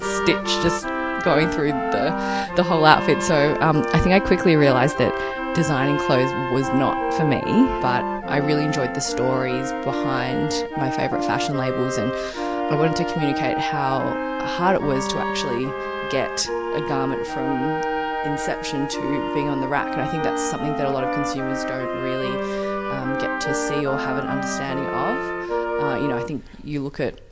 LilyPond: <<
  \new Staff \with { instrumentName = "flute" } { \time 4/4 \tempo 4 = 73 d''4 e''4 f''8 g''8 a''4~ | a''8 g''2~ g''8 a''4 | g''4 a''4 f''2~ | f''4 g''8 f''8 dis''4 f''4 |
g''4 gis''4 ais''4 gis''4~ | gis''4 g''4. gis''8 ais''4 | g''4 f''4 dis''4 d''4 | c''8 d''8 dis''2 d''4 | }
  \new Staff \with { instrumentName = "oboe" } { \time 4/4 ais'8 a'8 g'4 a'8 ais'8 c''4~ | c''8 d''8 c''2.~ | c''2 a'4 ais'4~ | ais'2 c''4 ais'4~ |
ais'4 c''4 cis''4 c''4 | ais'1 | dis''4. d''8 g'8 c''4 b'8 | g'4 f'8 g'8 a'4 ais'4 | }
  \new Staff \with { instrumentName = "clarinet" } { \time 4/4 g'8 f'8 e'8 d'8 c'4 f'4~ | f'4 e'8 f'8 g'8 e'8 f'4 | e'4 f'4 c'4 d'8 dis'8 | f'8 d'8 dis'8 f'8 g'4 f'4 |
dis'4.~ dis'16 f'16 g'2 | f'4 dis'2 f'4 | dis'8 d'8 c'8 d'8 dis'8 f'8 g'4 | dis'8 d'8 c'4 f'2 | }
  \new Staff \with { instrumentName = "bassoon" } { \time 4/4 g4 c'8 ais8 a8 g8 f8 g8 | a8 ais8 c'8 d'8 e'8 c'8 f'4 | c'8 ais8 a8 g8 f4 ais8 c'8 | d'8 ais8 dis'8 d'8 c'4 d'4 |
dis'4 c'4 g4 gis4 | ais4 dis4 dis'4 d'4 | c'8 ais8 a8 b8 c'4 g4 | c'8 ais8 a8 g8 f4 ais4 | }
>>